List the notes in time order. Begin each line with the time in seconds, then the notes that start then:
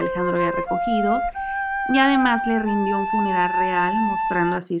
0.00 C5
0.65 F5
1.33 G5
2.64 A5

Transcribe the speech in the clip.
Alejandro había recogido, y además le rindió un funeral real, mostrando así